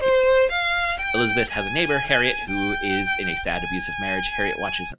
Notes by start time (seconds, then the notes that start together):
0.00 C5
0.49 F5
0.98 G5
1.49 G#5
2.47 G5
3.45 G#5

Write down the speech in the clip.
Hastings. Elizabeth has a neighbor, Harriet, who is in a sad, abusive marriage. Harriet watches